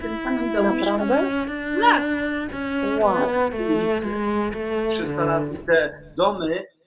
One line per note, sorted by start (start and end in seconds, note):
0.00 0.99 E4
0.99 1.47 C#4
1.47 2.48 D4
2.52 3.01 C#4
3.01 3.51 B3
3.52 4.02 A3
4.02 4.52 G#3
4.53 5.03 A3
5.03 5.53 D3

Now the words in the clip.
tym samym domu Naprawdę? mieszkali lat. Wow. Na ulicy. 300 lat i te domy